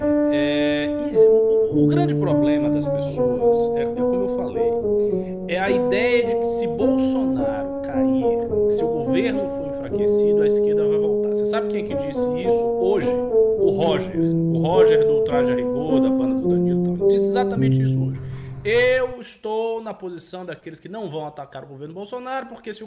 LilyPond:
\new Staff \with { instrumentName = "tuba" } { \time 4/4 \tempo 4 = 106 d'2 a4 d4 | d'4 cis'8 b8 ais4 b4 | ais8 gis8 fis4 b4 ais4 | c'4 cis'4 c'8 ais8 gis8 ais8 |
c'8 cis'4 gis2~ gis8~ | gis4 cis'8 b8 ais4 b8 a8 | g8 fis8 e4 a4 b4 | c'4 f4 g4 c4 | }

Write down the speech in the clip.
É, o, o, o, grande problema das pessoas é, é como eu falei é a ideia de que se Bolsonaro cair, se o governo for enfraquecido, a esquerda vai voltar. Você sabe quem é que disse isso hoje? O Roger. O Roger do Traje a Rigor, da banda do Danilo e tal. Ele disse exatamente isso hoje. Eu estou na posição daqueles que não vão atacar o governo Bolsonaro, porque se o